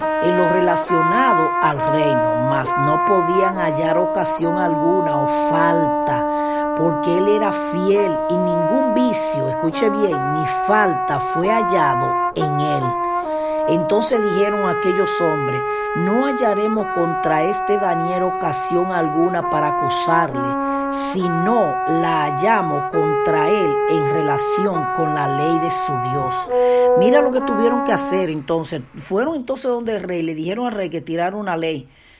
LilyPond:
\new Staff \with { instrumentName = "trombone" } { \time 4/4 \tempo 4 = 68 dis'4 f'4 dis'4 f'4 | dis'4 d'2.~ | d'4 dis'2 cis'8 fis'8~ | fis'4 f'4 fis'8 f'8 dis'4 |
gis'2. fis'4~ | fis'2 f'4 cis'4 | fis'2 gis'2 | fis'2 b4 cis'4 | }